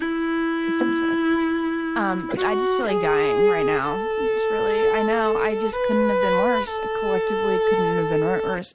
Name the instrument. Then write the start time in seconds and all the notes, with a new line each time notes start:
violin
0.00 E4
2.35 F#4
2.87 G#4
3.82 A4
5.72 B4
6.66 A4